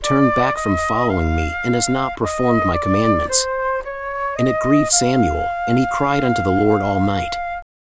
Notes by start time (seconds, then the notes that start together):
0.02 D5
0.55 D#5
1.09 F5
2.22 D#5
2.73 D5
3.28 C5
3.84 C#5
4.36 D#5
4.91 F5